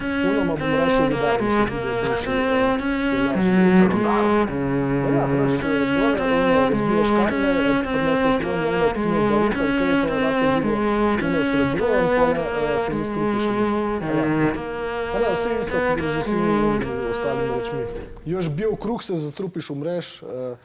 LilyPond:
\new Staff \with { instrumentName = "cello" } { \time 4/4 \tempo 4 = 107 cis'4 c'4 ais8 gis8 ais4 | c'4 cis'4 fis4 gis4 | cis2 cis'4 c'4 | gis4 cis'4 c'4 ais4 |
gis4 cis'4 c'4 gis4 | cis'4 b4 ais4 gis4~ | gis4 dis4 ais2 | b8 ais8 gis4 ais2 | }